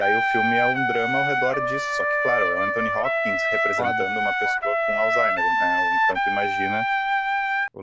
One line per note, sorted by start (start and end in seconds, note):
0.00 0.75 G5
0.75 1.52 F#5
1.52 3.04 D5
3.04 3.81 E5
3.83 4.60 F#5
4.62 5.36 E5
5.36 6.13 A5
6.15 7.68 G5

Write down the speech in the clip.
aí o filme é um drama ao redor disso, só que, claro, é o Anthony Hopkins representando Foda. uma pessoa com Alzheimer, né? Então tu imagina o